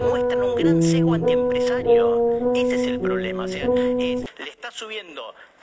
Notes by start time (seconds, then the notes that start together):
0.00 B3
0.59 E3
1.21 B3
1.85 A#3
2.40 B3
3.00 F#3
3.62 B3